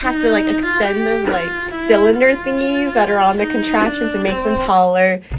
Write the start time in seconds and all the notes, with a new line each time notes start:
0.01 D#4
0.62 F4
0.84 G4
1.32 F4
1.71 E4
2.13 F4
3.38 D#4
3.83 D4
4.30 C4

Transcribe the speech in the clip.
have to like extend those like cylinder thingies that are on the contraptions and make them taller,